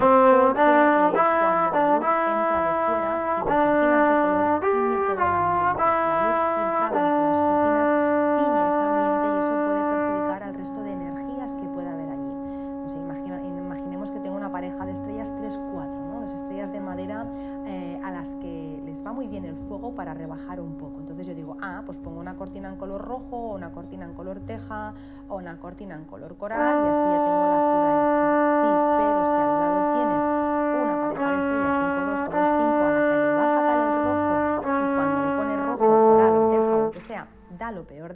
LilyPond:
\new Staff \with { instrumentName = "trombone" } { \time 4/4 \tempo 4 = 52 c'8 d'8 e'8 d'16 e'4~ e'16 d'4 | g'8 f'8 e'4 d'2~ | d'4 cis'2.~ | cis'1~ |
cis'1~ | cis'2. d'4~ | d'2. cis'4 | d'2 cis'4 a4 | }